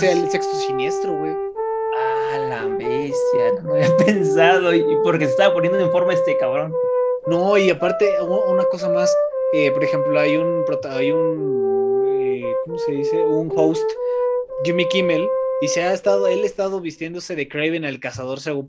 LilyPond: \new Staff \with { instrumentName = "horn" } { \time 4/4 \tempo 4 = 116 g'2. a'4~ | a'4 g'8 a'8 b'4 c''4 | g'4 a'4 c''2~ | c''4 b'4 c''8 d''8 e''8 d''8 |
c''4 d''4 c''2~ | c''4 b'4 g'2 | c''8 ais'8 a'4 g'8 a'8 b'4 | c''2. b'4 | }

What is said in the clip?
Sea el sexto siniestro, güey. Ah, la bestia, no lo había pensado. Y porque se estaba poniendo en forma este cabrón. No, y aparte, una cosa más, eh, por ejemplo, hay un, hay un eh, ¿cómo se dice? Un host, Jimmy Kimmel, y se ha estado, él ha estado vistiéndose de Craven el cazador según